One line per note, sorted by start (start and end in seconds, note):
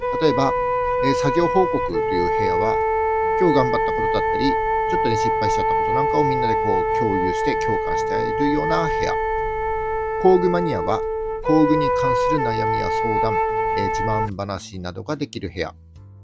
0.00 1.90 B4
1.91 11.44 A4
11.44 12.37 B4
12.37 14.27 A4